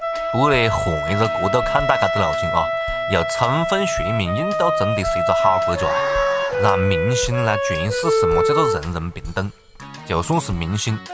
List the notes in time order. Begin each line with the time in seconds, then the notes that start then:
0.00 E5
4.24 D#5
5.01 E5
5.75 C#5
6.51 B4
7.30 C#5
7.89 B4
8.03 A4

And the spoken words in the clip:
不过呢，换一个角度看待这个路径啊，又充分说明印度真的是一个好国家，让明星来诠释什么叫做人人平等。就算是明星，